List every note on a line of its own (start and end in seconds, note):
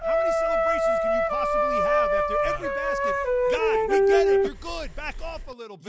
0.00 1.28 E5
1.28 2.57 D5
2.61 3.24 C#5
3.24 3.57 B4
3.58 3.87 A4
3.87 4.52 G4